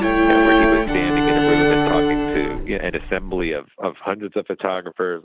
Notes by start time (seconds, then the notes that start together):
0.00 A3 E4 C#5 G5
0.85 D3 D4 A4 F#5